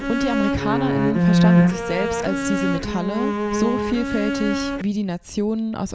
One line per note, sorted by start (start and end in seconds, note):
0.00 0.57 C#4
0.57 1.14 C#3
1.14 1.70 F3
1.70 2.24 A#3
2.24 2.81 C#4
2.84 3.94 G#3
3.94 4.79 C#4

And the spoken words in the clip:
Und die AmerikanerInnen verstanden sich selbst als diese Metalle, so vielfältig wie die Nationen aus